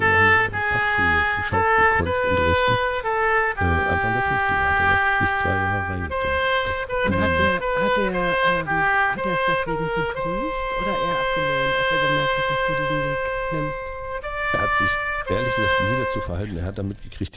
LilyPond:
\new Staff \with { instrumentName = "oboe" } { \time 4/4 \tempo 4 = 118 a'4 gis'2 a'4 | b'2 a'4 g'4~ | g'1 | c''4. b'8 c''4 b'4 |
c''4 g'4 c''4 ais'4 | c''1~ | c''1 | d''2 c''2 | }